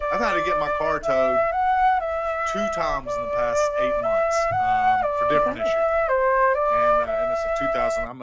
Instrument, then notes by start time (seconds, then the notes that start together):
flute
0.00 D5
1.02 E5
1.51 F#5
2.00 E5
3.05 D5
4.02 E5
4.51 F#5
5.02 D5
5.58 E5
6.08 C5
6.54 D5
7.06 E5